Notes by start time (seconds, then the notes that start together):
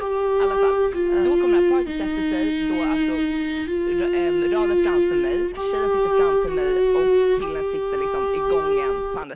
0.00 G4
0.93 F4
1.85 D#4
3.67 F4
5.56 G4
6.48 F#4
7.41 G4